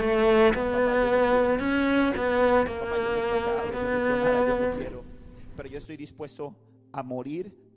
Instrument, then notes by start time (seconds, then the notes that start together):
cello
0.00 A3
0.54 B3
1.59 C#4
2.16 B3
2.66 A#3
3.73 B3